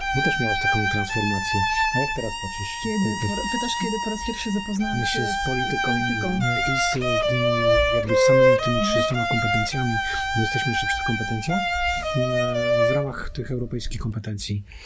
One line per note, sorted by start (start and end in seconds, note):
0.00 1.09 G5
1.09 2.17 A5
2.17 4.76 A#5
4.80 6.40 G5
6.40 6.94 F5
7.01 7.22 D#5
7.22 8.04 D5
8.08 8.58 C5
8.58 9.13 D#5
9.14 9.68 F5
9.71 11.48 G5
11.48 12.02 F5
12.02 12.54 D#5
12.54 13.08 D5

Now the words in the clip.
Bo też miałaś taką transformację. A jak teraz patrzysz? Kiedy, po, pytasz, kiedy po raz pierwszy zapoznałam się z, z, polityką, z polityką, i z jakby z samymi tymi 300 mhm. kompetencjami, bo jesteśmy jeszcze przy tych kompetencjach, e, w ramach tych europejskich kompetencji